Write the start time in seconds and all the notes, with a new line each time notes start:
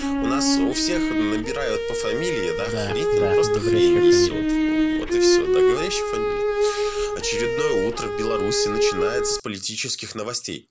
0.00 C#4
0.70 D#4
1.43 A#4
2.88 G#4
3.62 F4
4.30 D#4
5.09 F4
5.43 F#4
5.75 G#4
7.21 A#4
7.95 G#4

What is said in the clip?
у нас у всех набирают по фамилии, да, Да, Хренин да, просто хрень несет. Вот и все, да, говорящая фамилия. Очередное утро в Беларуси начинается с политических новостей.